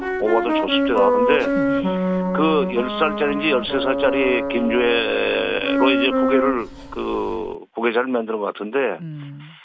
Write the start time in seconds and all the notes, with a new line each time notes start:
0.00 F#4
0.24 F4
0.46 D#4
0.66 C#4
0.93 B3
1.39 C#4
1.82 F#3
2.74 G#3
3.67 C#3
5.61 C#4
6.09 C4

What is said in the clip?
오바도 좋습니다. 근데 예. 그 10살짜리인지 13살짜리 김주혜로 이제 후계를 그 후계자를 만드는 것 같은데 음.